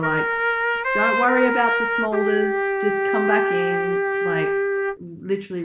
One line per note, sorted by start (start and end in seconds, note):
0.02 0.84 A#4
0.84 1.26 C5
1.26 2.10 A#4
2.12 4.97 G4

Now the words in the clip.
like, don't worry about the smolders, just come back in. Like, literally